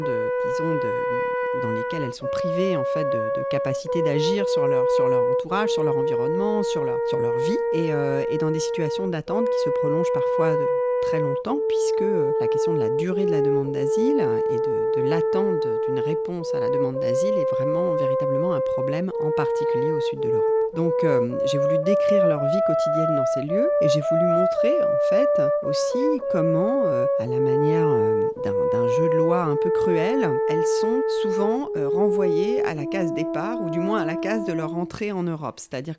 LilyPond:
\new Staff \with { instrumentName = "horn" } { \time 4/4 \tempo 4 = 55 b'2 cis''4. b'16 ais'16 | b'4 ais'2.~ | ais'8 b'2 a'4. | gis'8 a'2~ a'8 b'8 c''8~ |
c''4. ais'4 a'8 b'8 cis''8 | d''8 e''4 d''8 e''8 d''4 cis''16 b'16 | cis''4 a'4 b'4 a'4~ | a'4 gis'4 e'2 | }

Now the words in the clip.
de, disons, de, dans lesquelles elles sont privées en fait de, capacité d'agir sur leur, sur leur entourage, sur leur environnement, sur leur, sur leur vie, et, euh, et dans des situations d'attente qui se prolongent parfois de, très longtemps, puisque euh, la question de la durée de la demande d'asile et de, de l'attente d'une réponse à la demande d'asile est vraiment véritablement un problème, en particulier au sud de l'Europe. Donc euh, j'ai voulu décrire leur vie quotidienne dans ces lieux et j'ai voulu montrer en fait aussi comment, euh, à la manière euh, d'un jeu de loi un peu cruel, elles sont souvent renvoyées à la case départ ou du moins à la case de leur entrée en Europe. C'est-à-dire